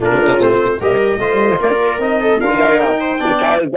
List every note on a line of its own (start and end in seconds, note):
0.00 0.38 A#3
0.00 0.40 D4
0.00 0.79 F4
0.00 0.42 A#4
0.38 0.78 A3
0.38 0.80 C4
0.38 0.82 C5
0.79 1.18 G3
0.79 1.20 G4
0.79 1.19 A#4
0.79 1.61 D#5
1.18 1.58 A3
1.18 1.99 F4
1.18 1.60 C5
1.58 1.98 A#3
1.58 2.20 A#4
1.58 2.01 D5
1.99 2.39 C4
1.99 2.39 D#4
1.99 2.40 D#5
2.21 2.40 A4
2.40 2.79 D4
2.40 2.78 F4
2.40 3.00 A#4
2.40 2.80 F5
2.78 3.18 D#4
2.78 3.19 D#4
2.78 3.59 G5
3.00 3.20 C5
3.19 3.59 B3
3.19 3.59 D4
3.19 3.59 D5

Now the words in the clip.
Minuten hat er sich gezeigt, ne? Ja, ja. Deshalb,